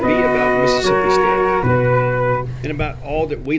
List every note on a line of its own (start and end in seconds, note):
0.00 0.82 B3
0.00 2.42 F#4
0.00 0.80 B4
0.00 0.83 D#5
0.82 1.62 F#3
0.82 1.65 A#4
0.82 1.62 C#5
1.62 2.43 B2
1.62 2.42 B4
1.62 2.45 B4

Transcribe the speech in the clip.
be about Mississippi State and about all that we